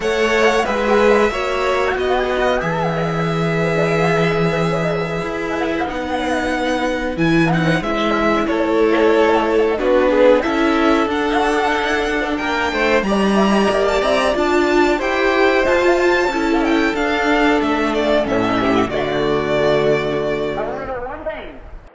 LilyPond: <<
  \new Staff \with { instrumentName = "violin" } { \time 4/4 \tempo 4 = 92 fis''4 e''2 dis''4 | e''1~ | e''4 fis''2 gis''8 fis''8 | e''4 cis''2 b'4 |
e''4 fis''2 g''4 | ais''4~ ais''16 a''16 ais''8 a''4 g''4 | a''4. g''8 f''4 e''8 d''8 | e''4 d''2. | }
  \new Staff \with { instrumentName = "violin" } { \time 4/4 cis''4 b'4 cis''4 b'4~ | b'1~ | b'1~ | b'4 a'2 fis'8 gis'8 |
a'2. ais'8 c''8 | d''2. c''4~ | c''4 a'2.~ | a'8 g'8 fis'2. | }
  \new Staff \with { instrumentName = "viola" } { \time 4/4 a'4 gis'4 fis'2 | gis'1~ | gis'4 dis'2 e'8 dis'8 | e'2. d'4 |
e'4 d'2. | g'2 f'4 g'4 | f'4 e'4 d'2 | cis'4 a2. | }
  \new Staff \with { instrumentName = "cello" } { \time 4/4 a4 gis4 ais4 b4 | e1 | e'4 b2 e4 | gis4 a2 b4 |
cis'4 d'2 ais8 a8 | g4 ais8 c'8 d'4 e'4 | f'4 cis'4 d'4 a4 | a,4 d2. | }
>>